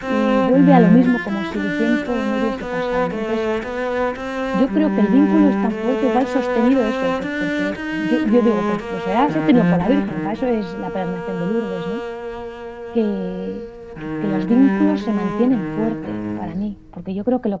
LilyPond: \new Staff \with { instrumentName = "cello" } { \time 4/4 \tempo 4 = 116 c'4 f4 f'8 e'8 d'4 | c'4 b4 a4 b4 | c'4 g2 a4 | b4 c'4 d'4 dis'4 |
gis4 ais4 dis8 f8 g8 dis8 | ais1~ | ais2. dis4 | g4 gis4 dis4 gis,4 | }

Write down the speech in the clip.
vuelve a lo mismo, como si el tiempo no hubiese pasado, ¿no? Entonces, yo creo que el vínculo es tan fuerte, igual sostenido eso, pues porque yo, yo digo, pues, pues será sostenido por la Virgen, para eso es la peregrinación de Lourdes, ¿no? Que, que, que los vínculos se mantienen fuerte para mí, porque yo creo que lo